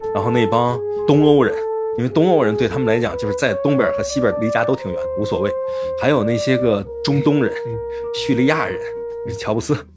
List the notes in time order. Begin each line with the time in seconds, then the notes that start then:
0.00 A4
0.68 G#4
1.35 A4
2.08 G#4
2.70 A4
3.08 B4
3.41 C#5
4.09 D5
4.78 C5
6.14 D5
6.85 A#4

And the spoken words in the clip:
然后那帮东欧人，因为东欧人对他们来讲，就是在东边和西边离家都挺远的，无所谓。还有那些个中东人嗯、叙利亚人、乔布斯，